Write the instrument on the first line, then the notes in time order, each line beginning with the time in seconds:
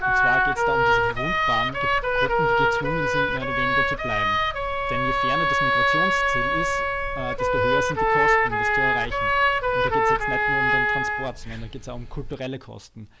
oboe
0.00 F#4
0.56 A#4
1.16 D#5
1.73 C#5
2.02 B4
2.28 A#4
2.83 B4
3.40 C#5
3.97 D#5
4.54 C#5
7.38 B4
7.96 A4
8.50 G#4
9.10 C#5
9.61 B4
9.90 A4
10.19 G#4